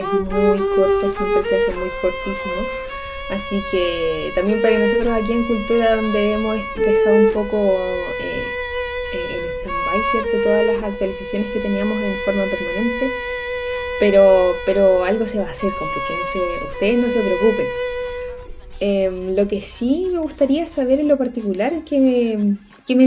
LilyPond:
\new Staff \with { instrumentName = "viola" } { \time 4/4 \tempo 4 = 104 g'8 gis'8 g'4 gis'8 ais'8 c''4~ | c''4 cis''2~ cis''8. ais'16~ | ais'8. cis''2. a'16~ | a'8. b'2.~ b'16~ |
b'8. cis''4 ais'4 b'4~ b'16~ | b'1~ | b'2. cis''4~ | cis''4 b'2. | }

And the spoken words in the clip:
es muy corto, siempre se hace muy cortísimo. Así que también para nosotros aquí en Cultura, donde hemos dejado un poco eh, eh, en stand-by, ¿cierto? Todas las actualizaciones que teníamos en forma permanente, pero, pero algo se va a hacer, compuche, no sé, ustedes no se preocupen. Em, lo que sí me gustaría saber en lo particular es que me, que me